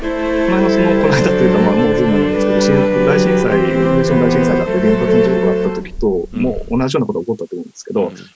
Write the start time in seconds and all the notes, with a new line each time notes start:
0.00 A3 E4 A4 C5
0.56 G3
1.16 F#3 D4
1.75 D3
2.32 G3 B4
2.88 F#3 G4
3.47 E3 C4 C5
4.08 B3
4.64 F#3 A3 A4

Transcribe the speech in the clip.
この間その、この間というか、まあ、もう随分になりますけど、大震災、東の大震災があって原発の事故があった時と、もう同じようなことが起こったと思うんですけど、うん、